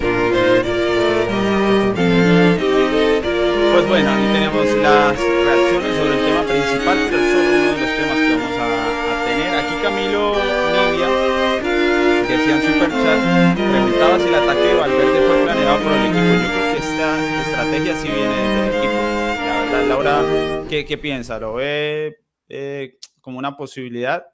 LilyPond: <<
  \new Staff \with { instrumentName = "violin" } { \time 4/4 \tempo 4 = 93 ais'8 c''8 d''4 dis''4 f''4 | dis''4 d''4 dis''4 c''4 | cis''4 dis''4 f''8 fis''8 gis''4 | g''4 f''2. |
g''4 dis''4 f''4 g''4 | f''4 dis''4 d''4 c''4 | dis''4 f''4 g''2 | dis''4 f''2 dis''4 | }
  \new Staff \with { instrumentName = "violin" } { \time 4/4 f'4 ais'2 a'4 | g'8 a'8 ais'2 gis'4 | ais'4 gis'2 ais'4~ | ais'1 |
d''4 c''4 ais'2 | c''4 ais'8 c''8 ais'8 gis'8 g'4 | c''8 ais'8 gis'8 ais'2~ ais'8 | c''2 ais'8 gis'8 g'4 | }
  \new Staff \with { instrumentName = "viola" } { \time 4/4 d'8 dis'8 f'4 g'4 c'8 d'8 | dis'4 f'4 dis'2 | f'4 dis'4 cis'8 dis'8 f'4 | dis'4 d'2. |
g'2 f'4 dis'8 d'8 | c'4 f'2 dis'8 d'8 | c'16 d'16 dis'4 d'8 dis'2~ | dis'2 d'4 ais4 | }
  \new Staff \with { instrumentName = "cello" } { \time 4/4 ais,4 ais8 a8 g4 f4 | c'4 ais8 gis8 g4 gis4 | ais4 c'4 cis'4 d'4 | dis'4 ais2. |
b4 c'4 d'4 dis'4 | a8 f8 g8 a8 ais8 b8 c'8 ais8 | gis8 g8 f8 ais8 dis2 | gis8 g8 gis4 ais4 dis4 | }
>>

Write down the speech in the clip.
obviamente que es una caída y se ha hecho mucho daño. Pues bueno, allí teníamos las reacciones sobre el tema principal, pero es solo uno de los temas que vamos a, tener. Aquí Camilo Nivia decía en super chat preguntaba si el ataque de Valverde fue planeado por el equipo. Yo creo que esta estrategia sí viene desde el equipo. La verdad, Laura, ¿qué, qué piensa? ¿Lo ve eh, como una posibilidad?